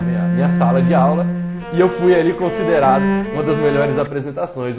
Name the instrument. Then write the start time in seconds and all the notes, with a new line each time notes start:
cello
0.00 F3
1.60 A#3
2.42 A3
2.84 G3
3.24 A3